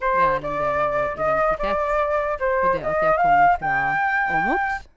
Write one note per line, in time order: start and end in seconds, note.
0.00 0.40 C5
0.42 1.16 D5
1.16 1.56 D#5
1.58 2.38 D5
2.39 2.79 C5
2.82 3.17 D#5
3.17 3.57 F5
3.61 4.81 G5